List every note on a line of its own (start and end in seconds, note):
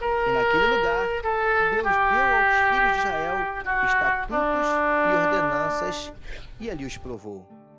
0.00 1.22 A#4
1.23 1.83 A4
1.83 3.64 G4
3.64 4.26 F#4
4.30 6.14 D4